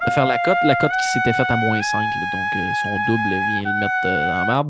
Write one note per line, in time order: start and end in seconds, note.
0.00 0.89 F5
0.89 1.80 F#5
1.80 3.62 G#5
3.64 4.55 F#5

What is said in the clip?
de faire la cote. La cote qui s'était faite à moins 5. là. donc, euh, son double vient le mettre euh, dans la marde.